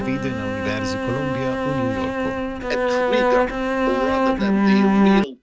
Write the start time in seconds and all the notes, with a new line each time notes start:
0.00 C4
2.61 B3
3.49 C4
4.38 G3